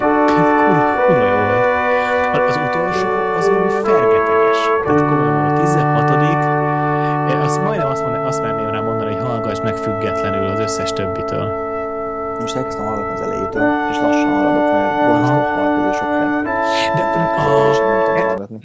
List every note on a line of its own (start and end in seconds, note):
0.00 0.94 D4
0.00 3.83 F#4
0.00 0.97 A4
0.00 3.85 D5
0.94 2.88 B3
0.94 2.91 B4
2.91 3.39 F#3
2.91 17.43 A4
3.39 3.85 G3
3.83 4.82 A3
3.83 4.80 E4
3.83 4.83 C#5
4.84 7.74 D3
4.84 7.74 F#4
4.84 7.74 D5
7.74 13.53 A3
7.74 13.54 C#4
7.74 13.55 E5
13.53 16.43 D4
13.53 16.44 D4
13.53 16.45 F#5
16.44 17.41 C#4
16.44 18.37 E4
16.44 18.38 A5
17.42 18.38 A3
17.42 18.38 C#5